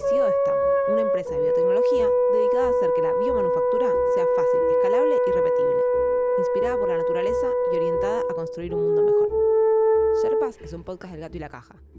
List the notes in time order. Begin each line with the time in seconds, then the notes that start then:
0.00 C#5
1.25 B4
8.69 G#4
9.29 A4